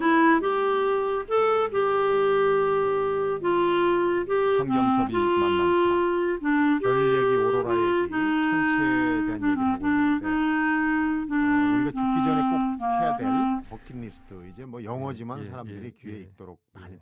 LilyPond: \new Staff \with { instrumentName = "clarinet" } { \time 4/4 \tempo 4 = 141 e'4 g'2 a'4 | g'1 | f'2 g'4 c'4 | f'2. d'4 |
g'2 f'4 dis'4~ | dis'2 d'8 c'8 d'4 | dis'2~ dis'8 d'4. | c'2 ais4 c'4 | }